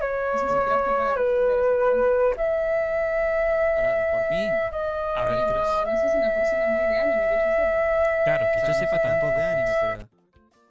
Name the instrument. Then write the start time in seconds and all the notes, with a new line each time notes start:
flute
0.00 C#5
1.16 B4
2.36 E5
4.71 D#5
5.84 E5